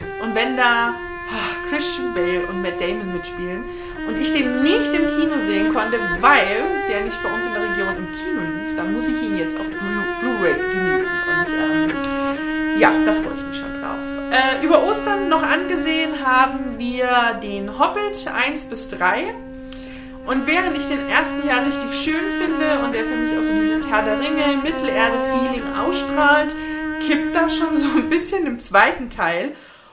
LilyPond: \new Staff \with { instrumentName = "cello" } { \time 4/4 \tempo 4 = 68 g'4 f'2.~ | f'8 dis'8 d'4 dis'8 f'8 g'4 | f'4 dis'2 f'4 | fis'8 f'8 dis'8 cis'8 dis'4 cis'4~ |
cis'2. c'4~ | c'2. cis'4~ | cis'4 dis'8 cis'8 dis'4 cis'4 | c'4 cis'4 dis'2 | }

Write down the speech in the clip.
Und wenn da ach, Christian Bale und Matt Damon mitspielen und ich den nicht im Kino sehen konnte, weil der nicht bei uns in der Region im Kino lief, dann muss ich ihn jetzt auf Blu-ray genießen. Und ähm, ja, da freue ich mich schon drauf. Äh, über Ostern noch angesehen haben wir den Hobbit 1 bis 3. Und während ich den ersten Jahr richtig schön finde und der für mich auch so dieses Herr der Ringe, Mittelerde-Feeling ausstrahlt, kippt das schon so ein bisschen im zweiten Teil.